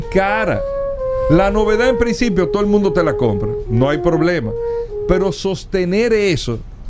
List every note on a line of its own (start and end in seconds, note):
0.00 0.24 A#4
0.25 0.49 C5
0.51 0.96 C#5
0.96 1.45 C5
1.45 2.19 A#4
2.20 3.66 G#4
3.66 3.88 F#4
3.88 4.37 F4
4.40 4.88 A#4
4.88 5.37 G#4